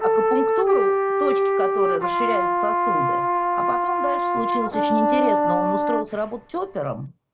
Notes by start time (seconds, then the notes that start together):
0.00 A4
0.66 G4
2.01 F4
4.72 D4